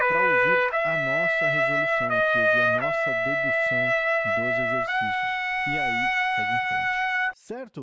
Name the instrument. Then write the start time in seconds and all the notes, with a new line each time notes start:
trumpet
0.00 B4
0.72 E5
2.09 D#5
2.81 E5
4.87 F#5